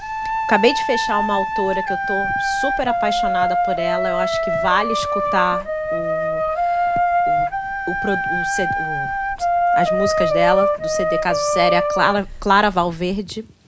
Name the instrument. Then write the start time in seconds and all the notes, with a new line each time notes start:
flute
0.00 A5
1.86 G5
2.84 F5
3.76 E5
4.69 D5
5.64 D#5
6.55 F5
7.50 G5
9.39 F5
9.85 D#5
10.30 D5
10.79 D#5
11.27 D5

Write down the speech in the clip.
Acabei de fechar uma autora que eu tô super apaixonada por ela. Eu acho que vale escutar o, o, o, o, o as músicas dela, do CD Caso Sério, a Clara, Clara Valverde.